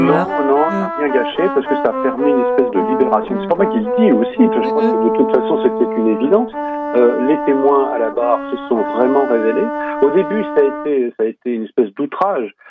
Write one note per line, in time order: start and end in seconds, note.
0.01 0.28 C#4
0.28 0.55 D4
0.55 1.07 E4
1.07 1.34 D4
1.36 1.64 C#4
1.64 1.90 D4
1.90 2.17 C4
2.19 2.72 B3
2.72 3.27 A3
3.28 3.55 G3
3.56 3.82 A3
3.82 4.34 B3
4.34 6.52 A3
6.52 8.15 D4
8.19 8.73 C#4
8.77 10.89 D4